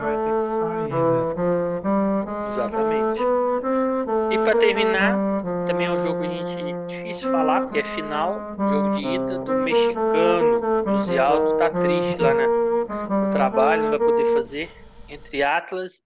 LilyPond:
\new Staff \with { instrumentName = "bassoon" } { \time 4/4 \tempo 4 = 133 a2 e4 f4 | g4 gis4 a4 b4 | c'4 a4 ais8 a8 g4 | f1 |
c'4 gis2 g4 | c4 c'8 ais8 a4 ais8 a8 | g8 f8 dis4 f4 ais4~ | ais8 gis8 g4 a4 ais4 | }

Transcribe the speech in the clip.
vai ter que sair, né? Exatamente. E para terminar, também é um jogo que a gente difícil falar, porque é final, jogo de ida do mexicano. José Aldo tá triste lá no trabalho, não vai poder fazer entre Atlas